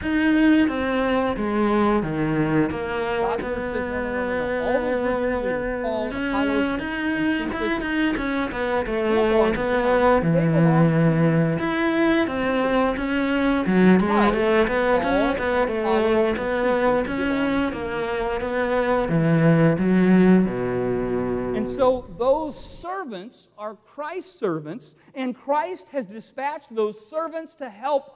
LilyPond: \new Staff \with { instrumentName = "cello" } { \time 4/4 \tempo 4 = 88 dis'4 c'4 gis4 dis4 | ais4 b2.~ | b4 cis'4 dis'4 e'8 dis'8 | cis'8 b8 a4 b4 e4~ |
e4 e'4 c'4 cis'4 | fis8 gis8 a8 b8 cis'8 b8 a4 | b4 cis'4 ais4 b4 | e4 fis4 b,2 | }